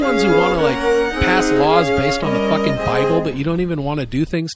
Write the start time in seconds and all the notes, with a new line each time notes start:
0.00 C#4 G#4 F5
0.27 B3
0.57 A#3 A#4 F#5
1.09 C4 D#4 G#4
1.65 C#4 F5
2.21 G3 A#4 D#5
2.75 G#3 C4 G#4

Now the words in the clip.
ones who want to like pass laws based on the fucking bible but you don't even want to do things